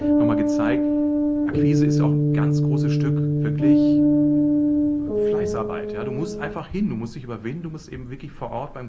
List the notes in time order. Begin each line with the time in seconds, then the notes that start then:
0.00 D4
1.53 D3
3.59 D4
5.08 G#3